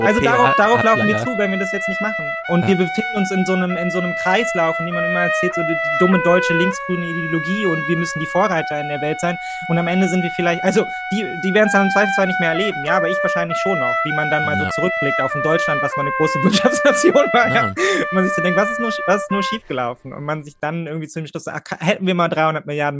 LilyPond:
\new Staff \with { instrumentName = "trumpet" } { \time 4/4 \tempo 4 = 98 b'8 cis''8 dis''4 e''2 | fis''2 e''2 | dis''4 e''4 b'4 cis''4~ | cis''2 fis''2~ |
fis''2. g''4 | fis''8 e''16 fis''16 d''4 e''4 fis''4 | e''4 d''4 c''4 d''4 | e''4 d''2~ d''8 c''8 | }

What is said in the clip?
Also darauf, darauf laufen wir zu, wenn wir das jetzt nicht machen. Und Ja. wir befinden uns in so einem, in so einem Kreislauf, in dem man immer erzählt, so die, die dumme deutsche linksgrüne Ideologie und wir müssen die Vorreiter in der Welt sein. Und am Ende sind wir vielleicht, also die, die werden es dann im Zweifelsfall nicht mehr erleben, ja, aber ich wahrscheinlich schon noch, wie man dann mal Ja. so zurückblickt auf ein Deutschland, was mal eine große Wirtschaftsnation war, ja. Man sich so denkt, was ist nur, was ist nur schiefgelaufen? Und man sich dann irgendwie zu dem Schluss sagt, ach, hätten wir mal 300 Milliarden